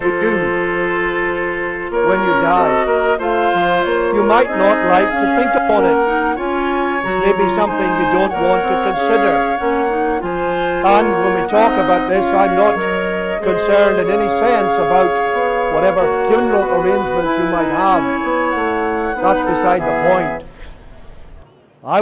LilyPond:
<<
  \new Staff \with { instrumentName = "flute" } { \time 4/4 \tempo 4 = 94 c''2. cis''4 | dis''4 f''4 cis''4 dis''4 | f''4 fis''4 gis''4 ais''4 | gis''4 fis''4 f''4 fis''4 |
gis''4 fis''2 f''4 | dis''2 f''2~ | f''4 fis''2 gis''4~ | gis''4 fis''2 e''4 | }
  \new Staff \with { instrumentName = "oboe" } { \time 4/4 a'2. ais'4 | a'8 ais'8 c''4. ais'8 gis'4~ | gis'4 ais'4 cis''2 | c''4 cis''2. |
c''4 cis''4 dis''4 cis''4~ | cis''4 c''4 cis''2~ | cis''2 b'2 | cis''2 b'8 a'8 gis'4 | }
  \new Staff \with { instrumentName = "clarinet" } { \time 4/4 f'1 | fis'4 f'2 dis'4 | cis'4. dis'8 f'4 fis'8 f'8 | dis'4 ais'4 gis'4 cis'8 dis'8 |
f'2 dis'4 f'8 fis'16 gis'16 | ais'4 gis'2.~ | gis'4 fis'2 e'4~ | e'2 dis'4 b4 | }
  \new Staff \with { instrumentName = "bassoon" } { \time 4/4 f2. ais8 cis'8 | c'8 ais8 a8 f8 ais4 c'4 | cis'4 ais4 cis'4 fis4 | gis4 ais8 c'8 cis'4 ais4 |
f4 ais4 c'4 cis'4 | fis4 gis4 cis2 | b4 ais4 b4 e'8 dis'8 | cis'8 b8 a4 b4 e4 | }
>>